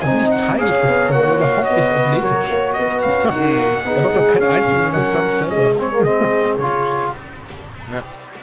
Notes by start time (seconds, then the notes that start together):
0.00 C4 D#4 D#5 G#5
0.30 F#5
0.57 C#4 G#4 C#5 F5
0.87 B3
1.11 A#3 F#4 F#5
1.40 F5
1.64 B3 D#5
1.95 B4
2.21 F#3 A#4 C#5
2.49 A#3 C#5
2.72 B3 B4 D#5
3.02 C#4 F5
3.30 D#4 A#4 F#5
3.59 A#3
3.84 B3 D#4 G#4
4.12 G#3
4.38 C#4 F5
4.66 C#3
4.92 F#3 A#4 F#5
5.49 G#3 G#4 D#5
5.78 C4 C#5
5.91 A#3
6.03 C4 D#5
6.57 C#3 F4 C#5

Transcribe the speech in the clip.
Also nicht teigig, möchte ich sagen, aber überhaupt nicht athletisch. Hm. er macht doch keinen einzigen seiner Stunts selber. Ja.